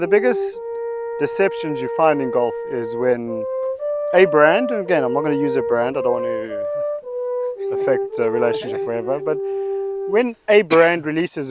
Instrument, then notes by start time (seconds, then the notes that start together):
horn
0.00 G4
0.52 A#4
3.26 C5
3.78 D5
4.85 A#4
5.93 C5
6.48 D5
7.02 B4
7.56 G4
8.09 A4
8.63 G4
8.92 F#4
9.17 G4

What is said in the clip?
the biggest deceptions you find in golf is when a brand, and again, I'm not going to use a brand, I don't want to affect a relationship forever, but when a brand releases